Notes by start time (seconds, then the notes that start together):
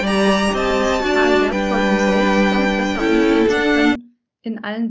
0.00 G3 G4 D5 A#5
0.53 C4 D#5 A5
0.99 D4 F#4 D5
1.50 G3 D4 B4 G5
2.95 C#4 E4 A4
3.48 D4 F#5